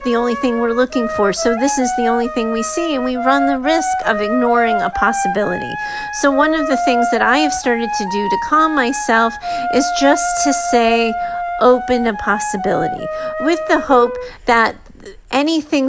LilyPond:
\new Staff \with { instrumentName = "flute" } { \time 4/4 \tempo 4 = 134 cis''2 dis''4 e''8 gis''8 | fis''4 dis''2 f''4 | fis''4 dis''4 f''4 g''4 | gis''2 dis''4 f''4 |
fis''4 gis''4 ais''4 gis''4~ | gis''4 f''2.~ | f''2 fis''4 gis''4 | fis''4 dis''2 b'4 | }